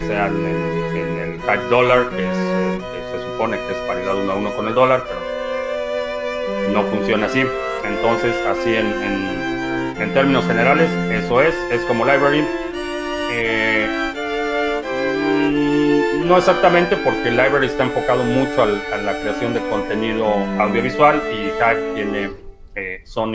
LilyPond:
<<
  \new Staff \with { instrumentName = "violin" } { \time 4/4 \tempo 4 = 86 b'2 dis''4 cis''4 | dis''2.~ dis''16 d''8.~ | d''2~ d''16 e''4 f''8.~ | f''16 g''2 f''4.~ f''16~ |
f''16 a''2 ais''4 a''8 g''16~ | g''16 f''4 g''4 a''4 g''8.~ | g''4~ g''16 fis''2~ fis''8.~ | fis''4 e''2. | }
  \new Staff \with { instrumentName = "violin" } { \time 4/4 gis'2 b'4 ais'4 | b'2.~ b'16 c''8.~ | c''16 b'2 c''4.~ c''16~ | c''4.~ c''16 ais'8 a'4.~ a'16~ |
a'16 c''2 d''4 e''8.~ | e''16 d''4 c''8 ais'8 a'4 d''8.~ | d''16 a'2.~ a'8. | b'2 a'4. g'8 | }
  \new Staff \with { instrumentName = "viola" } { \time 4/4 e'2 fis'2~ | fis'1~ | fis'4~ fis'16 g'2 f'8.~ | f'4~ f'16 e'4 c'4.~ c'16~ |
c'16 f'2. e'8.~ | e'16 a'4 g'4 f'4.~ f'16~ | f'16 e'4 d'2~ d'8.~ | d'2. cis'4 | }
  \new Staff \with { instrumentName = "cello" } { \time 4/4 e2 b,4 fis4 | b,2.~ b,16 b8.~ | b4~ b16 g4 c'8 ais8 a8 ais16~ | ais16 c'4 c4 f4.~ f16~ |
f16 f'4 e'4 d'4 cis'8.~ | cis'16 d'4 e'4 f'4 b8.~ | b16 cis'4 d'2~ d'16 cis'8 | b8 a8 g4 a2 | }
>>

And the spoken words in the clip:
sean en, el hype dólar, que es el que se supone que es paridad uno a uno con el dólar, pero no funciona así. Entonces, así en, términos generales, eso es, es como library. Eh, mm, no exactamente porque library está enfocado mucho a la creación de contenido audiovisual y Hive tiene, eh, son